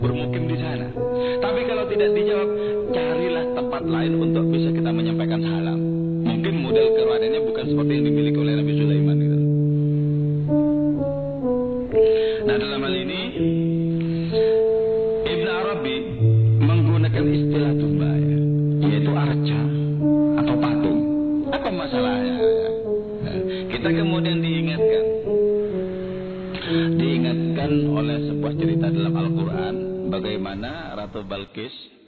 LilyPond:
\new Staff \with { instrumentName = "tuba" } { \time 4/4 \tempo 4 = 63 b,4 b4 gis4 b4 | e2. a4 | d2. d'8 cis'8 | b8 a8 gis8 fis8 e4 a4~ |
a4 a,4 d2~ | d4 d'4. cis'8 b8 a8 | gis8 fis8 e4 a8 gis8 fis4 | e4 d4 e4 fis4 | }